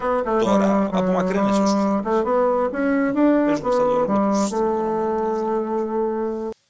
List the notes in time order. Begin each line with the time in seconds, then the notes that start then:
0.00 B3
0.25 A3
0.44 G3
0.90 F#3
1.35 G3
2.04 A3
2.24 B3
2.72 C#4
3.14 D4
3.62 B3
4.06 G3
4.50 A3